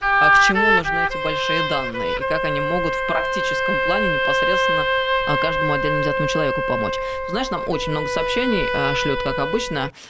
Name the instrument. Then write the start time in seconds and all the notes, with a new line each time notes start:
oboe
0.01 G4
0.54 A4
0.84 G4
1.10 C5
1.93 B4
2.20 C5
7.71 B4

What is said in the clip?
а к чему нужны эти большие данные и как они могут в практическом плане непосредственно а, каждому отдельно взятому человеку помочь. Ты знаешь, нам очень много сообщений а, шлют, как обычно,